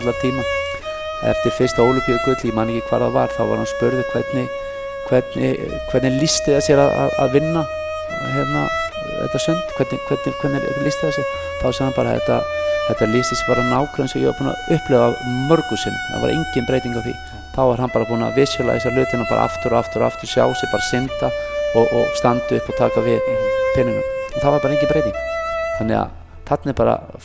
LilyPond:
\new Staff \with { instrumentName = "violin" } { \time 4/4 \tempo 4 = 74 cis''4 dis''4 e''4 cis''4~ | cis''2. dis''4~ | dis''2 e''4 dis''4 | cis''2. d''4 |
e''4 fis''2.~ | fis''2 e''2~ | e''4 fis''4 d''2 | c''2 d''4 e''4 | }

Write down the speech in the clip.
allar tíma. Eftir fyrsta ólupíugull, ég man ekki hvað það var þá var hann spurðu hvernig hvernig, hvernig lísti það sér að, að- að vinna hérna, þetta sund hvernig, hvernig, hvernig lísti það sér þá sagði hann bara þetta, þetta lísti sér bara nákvæmlega eins og ég var búin að upplefa mörgu sinnum. Það var engin breyting á því. Þá var hann bara búin að visualisa hlutina bara aftur og aftur og aftur sjá sig bara synda og, og standa upp og taka við mm peningunum og það var bara engin breyting. Þannig að þarna er bara